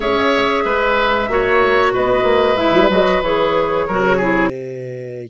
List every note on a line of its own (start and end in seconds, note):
0.00 0.65 C#4
0.00 1.28 G#4
0.00 0.63 C#5
0.00 1.91 E5
0.64 1.28 G#3
0.64 1.29 B4
1.28 1.92 A#3
1.28 2.57 F#4
1.28 1.93 C#5
1.93 2.23 B3
1.93 3.86 B4
1.93 2.56 D#5
2.23 2.55 A#3
2.56 2.89 G#3
2.56 2.89 E4
2.56 2.89 E5
2.89 3.22 F#3
2.89 3.23 F#4
2.89 3.22 D#5
3.22 3.86 E3
3.22 3.89 G#4
3.22 4.50 C#5
3.87 4.50 F#3
3.87 4.20 F#4
3.87 4.17 A#4
4.17 4.50 E4
4.17 4.49 G#4